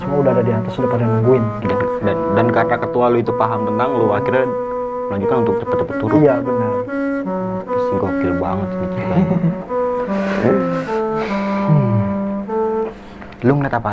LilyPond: \new Staff \with { instrumentName = "bassoon" } { \time 4/4 \tempo 4 = 149 fis2 b8 a8 gis4 | b4 e2. | b1~ | b4 ais4 b8 cis'8 dis'8 cis'8 |
b4 cis'4 fis4 b4 | cis'4 fis2. | b4 g4 c'4 a4 | g2. a4 | }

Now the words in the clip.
semua udah ada di atas sudah pada nungguin. Gitu. dan, dan karena ketua lu itu paham tentang lu akhirnya melanjutkan untuk cepet-cepet turun. Iya benar. Oke sih gokil banget ini ceritanya. Hmm. lu ngeliat apa